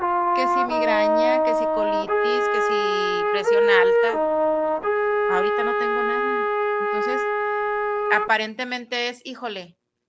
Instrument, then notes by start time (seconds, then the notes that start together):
trombone
0.00 F4
0.68 D#4
2.08 G#4
3.44 A#4
4.12 D#4
4.83 G#4